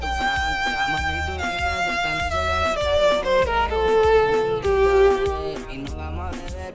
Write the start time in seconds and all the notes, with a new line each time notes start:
0.00 G5
1.38 F5
2.30 E5
2.76 D5
3.24 C5
3.45 A#4
3.69 A4
4.61 G4